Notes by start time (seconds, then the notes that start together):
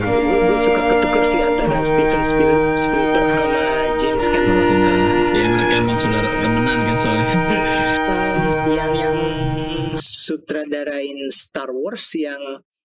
0.00 A#3 D4 A#4 F5
1.66 D#3 D#4 G5
3.35 D#4
4.18 D4 F4 A#5
5.42 G#5
5.85 D#4 G5
8.36 D#3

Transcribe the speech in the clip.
gue gue suka ketuker sih antara Steven Spiel- Spielberg sama James Cameron. Eh, ya mereka emang saudara temenan kan soalnya. em, yang yang sutradarain Star Wars yang